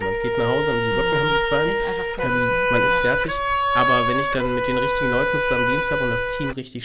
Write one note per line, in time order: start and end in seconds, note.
0.00 2.18 A#4
2.18 3.27 B4
3.27 4.36 C#5
4.38 6.53 B4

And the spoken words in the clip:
Man geht nach Hause und die Socken mhm. haben gefallen. Ist einfach fertig. Ähm, ne? Man ja. ist fertig. Aber wenn ich dann mit den richtigen Leuten zusammen Dienst habe und das Team richtig